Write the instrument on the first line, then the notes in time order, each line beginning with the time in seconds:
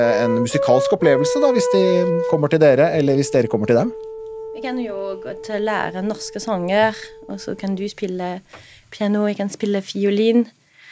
horn
0.00 B4
0.50 C#5
1.00 B4
2.46 A4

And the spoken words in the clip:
en musikalsk opplevelse da, hvis de kommer til dere, eller hvis dere kommer til dem? Vi kan jo godt lære norske sanger, og så kan du spille piano, jeg kan spille fiolin.